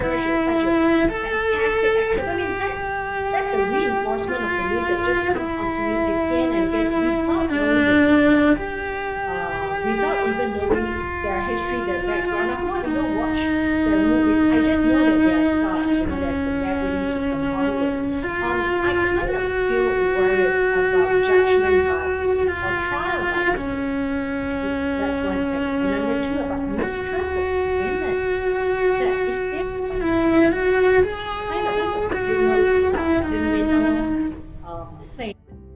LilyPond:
\new Staff \with { instrumentName = "cello" } { \time 4/4 \tempo 4 = 56 e'4 a'4 g'2 | f'4 e'2 d'4 | g'2 f'2 | dis'2. cis'4~ |
cis'4 f'4 fis'2~ | fis'4 f'4 cis'2~ | cis'4 fis'2. | e'8 fis'8 gis'4 fis'8. e'16 dis'4 | }